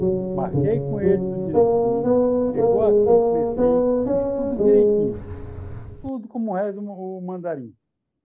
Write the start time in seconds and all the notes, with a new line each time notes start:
0.00 F#3
0.53 C#3
1.02 F#3
1.53 A#3
2.04 B3
2.58 A#3
2.80 G#3
3.06 A#3
3.57 B3
4.05 C#4
4.58 G#3